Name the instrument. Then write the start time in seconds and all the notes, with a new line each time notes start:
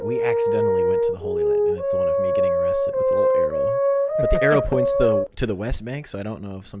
horn
0.00 A#4
1.20 G#4
1.77 C#5
2.93 C5
3.50 C#5
4.08 D#5
4.68 C#5